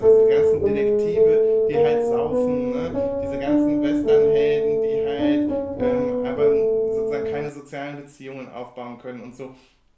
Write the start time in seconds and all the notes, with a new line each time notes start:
0.01 A3
0.62 G#3
1.14 A3
1.73 A#3
2.30 B3
2.93 C#4
3.45 D4
4.04 A3
5.18 D4
5.48 C#4
5.78 B3
6.36 A3